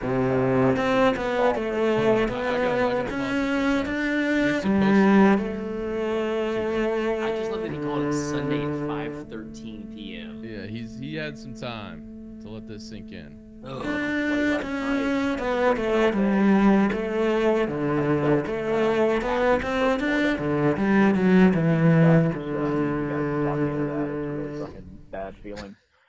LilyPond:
\new Staff \with { instrumentName = "cello" } { \time 4/4 \tempo 4 = 78 c4 c'8 b8 a4 b4 | cis'4 d'4 g4 a4~ | a2 d2 | a1~ |
a2 d'4 cis'4 | b8 a8 g4 a4 d4 | a4 b8 c'8 d'8 d8 g8 fis8 | e4 d2. | }